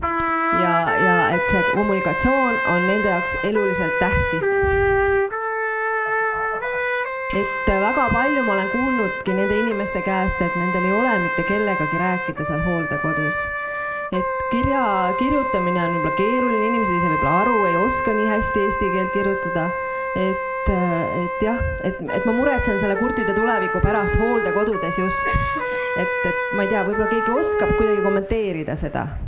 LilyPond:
\new Staff \with { instrumentName = "trumpet" } { \time 4/4 \tempo 4 = 68 e'4 a'8 b'8 c''2 | b'4 g'4 a'4. b'8 | c''2~ c''8 b'8 c''4~ | c''2 d''2 |
c''1~ | c''1~ | c''4 b'4 a'4 gis'4 | cis''4 b'4. a'8 gis'4 | }